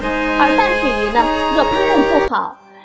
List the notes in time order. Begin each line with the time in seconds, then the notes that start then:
0.00 G#3 D#4 C5 G#5
0.57 G#4
1.14 D#4 C#5 A#5
1.73 D#3 G4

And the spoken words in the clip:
而淡水鱼呢，若烹饪不好，